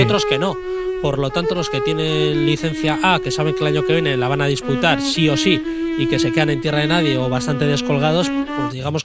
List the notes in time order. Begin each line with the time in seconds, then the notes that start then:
0.00 G#4
0.49 F#4
1.29 G#4
1.42 A4
1.55 G#4
2.07 F#4
2.31 E4
2.58 D#4
3.09 F#4
4.61 B3
4.86 C#4
5.15 D#4
5.63 E4
6.69 D#4
7.19 B3
8.18 C#4
8.46 D4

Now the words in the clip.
otros que no. Por lo tanto, los que tienen licencia A, que saben que el año que viene la van a disputar sí o sí y que se quedan en tierra de nadie o bastante descolgados, pues digamos